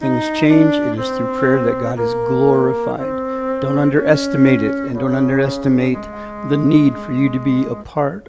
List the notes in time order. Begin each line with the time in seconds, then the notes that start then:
0.00 D#4
0.48 D4
0.97 C4
1.96 A#3
2.98 C4
3.94 C#4
4.92 C#3
5.92 G#3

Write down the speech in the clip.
things change, it is through prayer that God is glorified. Don't underestimate it, and don't underestimate the need for you to be a part